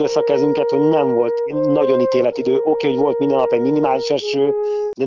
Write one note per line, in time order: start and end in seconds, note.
0.00 1.52 A#4
1.52 2.28 C5
2.31 4.19 A#4
4.19 4.93 G#4